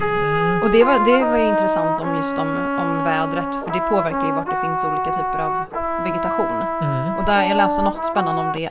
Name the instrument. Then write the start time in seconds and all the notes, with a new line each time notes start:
trombone
0.00 G#4
0.81 F4
1.20 D#4
2.02 C#4
3.68 E4
4.09 C#4
4.45 F#4
5.74 E4
7.35 D4
7.94 E4
8.15 F#4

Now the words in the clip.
Mm, Och det var, det var ju intressant om just om, om vädret, för det påverkar ju vart det finns olika typer av vegetation. mm, Och där, jag läste något spännande om det